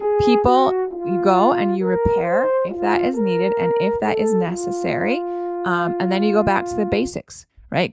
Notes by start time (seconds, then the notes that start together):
0.00 G#4
0.45 F#4
0.91 F4
1.80 A#4
2.24 C5
2.69 F4
3.13 A#4
4.04 A4
4.46 F4